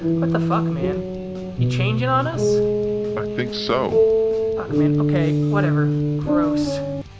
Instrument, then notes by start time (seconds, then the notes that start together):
tuba
0.00 E3
0.80 F#3
1.58 B2
2.36 G#3
3.90 A3
4.69 D3
6.26 D4
6.63 C#4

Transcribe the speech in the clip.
What the fuck, man? You changing on us? I think so. Fuck, man. Okay, whatever. Gross.